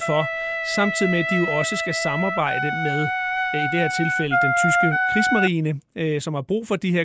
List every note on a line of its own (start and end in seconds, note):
0.00 2.44 E5
2.44 4.28 F#5
4.29 4.91 F5
4.91 5.47 F#5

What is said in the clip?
for, samtidig med, at de jo også skal samarbejde med øh, i det her tilfælde den tyske krigsmarine, øh, som har brug for de her